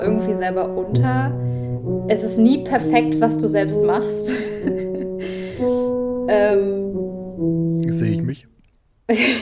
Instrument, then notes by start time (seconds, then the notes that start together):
tuba
0.04 F#3
0.91 B2
1.86 F#3
2.77 D#3
3.69 G#3
4.62 F#3
5.58 B3
6.49 G3
6.93 F#3
7.37 E3